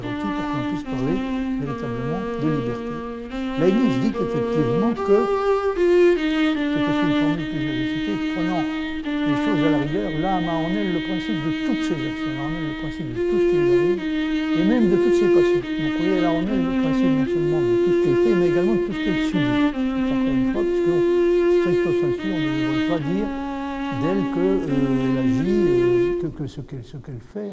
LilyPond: \new Staff \with { instrumentName = "viola" } { \time 4/4 \tempo 4 = 73 d'4 c'4 ais2 | c'4 ais4 g'4 f'8 dis'8 | d'4 dis'2 d'4 | dis'1 |
f'4 dis'4 f'4 dis'4 | c'4 f'2 dis'8 d'8 | c'4 f'2 dis'4 | cis'2 c'4 f'4 | }